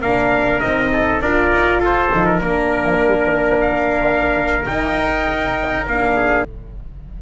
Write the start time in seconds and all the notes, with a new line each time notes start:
0.00 A#3 D4 A#4 F5
0.60 C4 D#4 D#5
0.92 A4
1.21 D4 F4 A#4 D5
1.51 D#4
1.79 F4 A4 C5
2.12 F3 D#4
2.25 A#4
2.39 A#3 D4 A#4
3.60 F5
4.66 D#4 G5
5.86 A#3 D4 F5
6.16 G#4